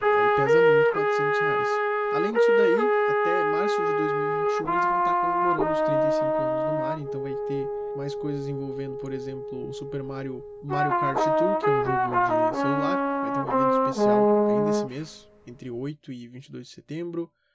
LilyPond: \new Staff \with { instrumentName = "trombone" } { \time 4/4 \tempo 4 = 129 gis'4 ais'4 gis'2~ | gis'4 ais'4 gis'2~ | gis'2 f'2 | dis'2. gis'4~ |
gis'1~ | gis'2. fis'8 f'8 | dis'4 gis'8 fis'8 f'8 dis'8 cis'4~ | cis'4 c'4 gis2 | }